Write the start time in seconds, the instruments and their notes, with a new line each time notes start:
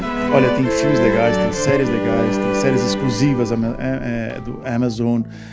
0.00 cello G#3, viola B3, violin B4 E5
0.31 violin D5
0.61 cello A3, viola E4, violin A4 C5
0.95 cello G3
1.21 cello F#3, viola D4, violin D5
1.51 cello D3, violin C5
1.81 cello G3, violin G4 B4